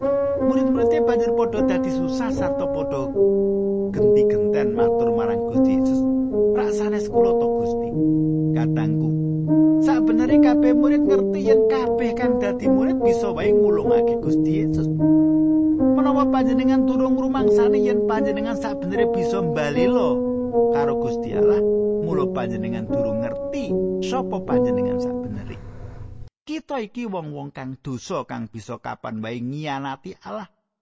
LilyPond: \new Staff \with { instrumentName = "tuba" } { \time 4/4 \tempo 4 = 76 cis'8 c'8 ais4 c'4 cis'4 | g4 gis4 ais4 c'4 | gis4 ais4 dis2 | dis'4 d'4 g8 a8 ais8 b8 |
c'8 ais8 gis8 ais8 dis4 dis'4 | c'2 gis4 cis'4 | ais4 b4 ais4 gis4 | fis4 cis'4 fis4 b4 | }